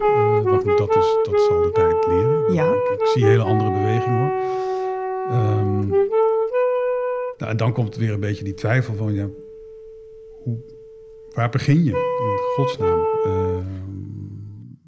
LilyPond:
\new Staff \with { instrumentName = "saxophone" } { \time 4/4 \tempo 4 = 141 gis'4 fis'8 gis'8 a'4 gis'4 | a'2 b'4 a'8 g'8 | fis'1~ | fis'4.~ fis'16 g'8 a'4 b'8.~ |
b'4~ b'16 a'2~ a'8.~ | a'1~ | a'1 | b'2 a'2 | }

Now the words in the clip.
eh, maar goed, dat, is, dat zal de tijd leren. Ik, Ja. ik, ik zie hele andere bewegingen hoor. Ehm, nou, dan komt weer een beetje die twijfel van... Ja, waar begin je? In godsnaam. Ehm,